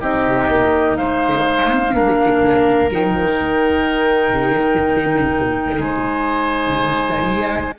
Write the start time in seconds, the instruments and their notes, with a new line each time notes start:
0.00 bassoon C4, clarinet D#4, oboe G4, flute D#5
0.48 bassoon A#3
0.96 bassoon G#3, oboe C5, flute F5
1.92 bassoon A#3, clarinet D4, oboe A#4
2.91 bassoon D#3, clarinet D#4, flute G5
5.79 bassoon G#3, oboe C5, flute G#5